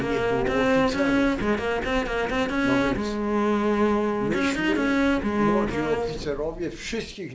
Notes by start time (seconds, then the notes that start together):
0.00 A#3
0.47 C4
0.93 C#4
1.40 G#3
1.58 A#3
1.85 C4
2.06 A#3
2.29 C4
2.49 C#4
2.96 G#3
4.33 C#4
4.55 D#4
4.75 C#4
5.23 G#3
5.69 A#3